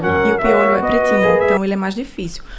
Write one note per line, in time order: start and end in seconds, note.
0.00 0.42 F#3
0.00 0.40 C#4
0.00 0.41 A#4
0.00 0.38 F#5
0.38 0.79 A#3
0.38 1.22 F#4
0.38 0.81 C#5
0.38 0.78 E5
0.79 1.19 B3
0.79 1.57 B4
0.79 1.39 D#5
1.22 1.42 A#3
1.22 1.57 G#4
1.39 1.57 G#3
1.39 1.57 E5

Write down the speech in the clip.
Ah. E o piolho é pretinho, então ele é mais difícil.